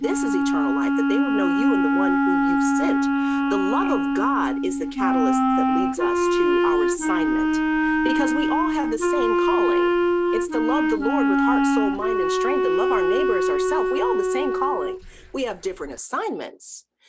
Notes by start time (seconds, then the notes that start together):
0.00 C#4
4.95 C4
5.96 F4
6.98 D#4
8.98 F4
10.47 D#4
10.97 C#4
11.98 F#4